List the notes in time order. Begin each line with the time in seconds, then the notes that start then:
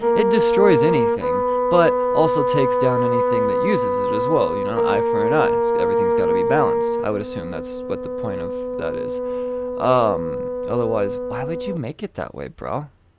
0.00 A#3
1.19 B3
4.74 A#3
7.05 B3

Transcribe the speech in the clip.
It destroys anything, but also takes down anything that uses it as well. You know, eye for an eye. Everything's got to be balanced. I would assume that's what the point of that is. Um, otherwise, why would you make it that way, bro?